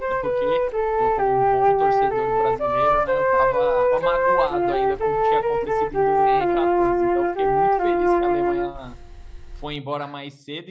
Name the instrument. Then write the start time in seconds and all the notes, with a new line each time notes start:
flute
0.00 C5
0.23 B4
0.72 A4
1.18 G4
2.10 A4
2.59 D5
3.06 C5
3.53 B4
4.01 C5
4.50 F4
4.72 G4
4.99 A4
5.41 A#4
5.66 A4
5.93 G4
6.40 F4
7.35 G4
7.79 F4